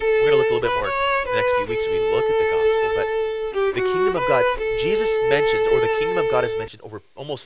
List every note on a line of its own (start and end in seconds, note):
0.00 0.61 A4
0.62 0.83 B4
0.84 1.25 C#5
1.25 1.66 B4
1.67 3.53 A4
3.53 3.74 G4
3.77 4.15 F#4
4.15 4.57 B4
4.58 6.66 A4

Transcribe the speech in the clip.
We're going to look a little bit more in the next few weeks as we look at the gospel, but the kingdom of God, Jesus mentions, or the kingdom of God is mentioned over almost